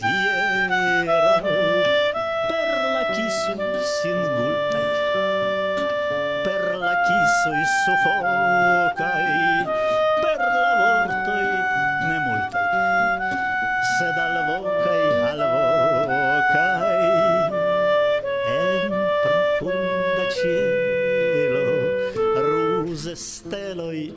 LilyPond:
\new Staff \with { instrumentName = "clarinet" } { \time 4/4 \tempo 4 = 84 g''4 fis''8 e''8 d''4 e''4~ | e''4 d''2.~ | d''4. f''4 g''4 f''8~ | f''8 g''4 dis''4 f''4 fis''8~ |
fis''4. f''4 fis''4.~ | fis''8 d''4 e''4 fis''4 e''8~ | e''8 d''4 cis''4 d''4 cis''8~ | cis''8 b'2~ b'8 a'4 | }